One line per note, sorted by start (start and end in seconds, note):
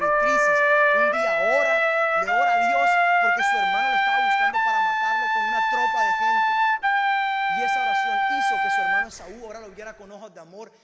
0.00 1.13 D5
1.13 2.26 E5
2.26 3.38 F5
3.38 4.51 G5
4.53 6.79 A5
6.82 9.08 G5